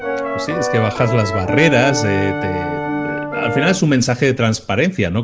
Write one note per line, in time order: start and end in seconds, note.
0.00 0.48 A#3
0.00 0.49 C#4
0.00 0.48 C#5
0.00 0.24 F#5
0.24 0.46 E5
0.46 0.96 B3
0.46 0.95 F#4
0.46 0.95 B4
0.46 0.93 D5
0.95 1.44 C#4
0.95 1.42 E4
0.95 3.31 A4
0.95 1.46 E5
1.45 1.91 D4
1.45 3.82 D4
1.45 3.30 F#5
1.91 2.85 D3
2.85 3.31 D4
3.30 3.78 A#3
3.30 3.80 A#4
3.30 3.78 F5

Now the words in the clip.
Pues sí, es que bajas las barreras, eh, eh, al final es un mensaje de transparencia, ¿no?